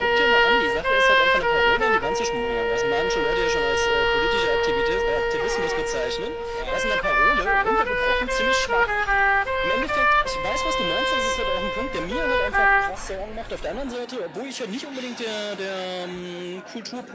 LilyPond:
\new Staff \with { instrumentName = "oboe" } { \time 4/4 \tempo 4 = 149 ais'2 c''4. ais'8~ | ais'8 a'8 ais'2.~ | ais'1~ | ais'1~ |
ais'8 c''4 d''4 g'8 a'8 b'8~ | b'8 c''4 ais'8 gis'8 g'4 c''8~ | c''8 d''4 c''2~ c''8~ | c''2 b'4 g'4 | }